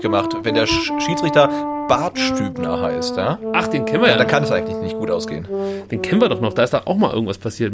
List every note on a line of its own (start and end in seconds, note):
0.00 0.42 E4
0.43 0.64 D4
0.64 0.83 E4
0.83 2.08 D4
2.11 2.51 C4
2.51 3.34 B3
3.34 5.42 A3
5.42 5.83 G3
5.85 6.68 F#3